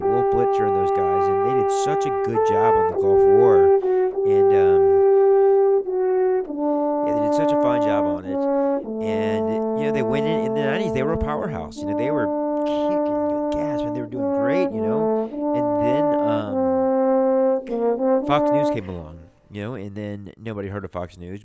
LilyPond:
\new Staff \with { instrumentName = "horn" } { \time 4/4 \tempo 4 = 102 g'1 | a'4 g'4. fis'8 g'4~ | g'2 fis'4 d'4~ | d'2 cis'4 a4~ |
a1 | d'1 | cis'4 a4 d'2 | c'2 ais8 c'8 d'4 | }